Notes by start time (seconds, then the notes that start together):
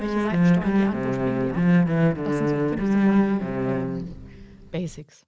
0.00 G#3
0.30 F3
0.63 G3
0.92 C3
1.55 F3
1.86 E3
2.15 D3
2.79 G3
3.39 C3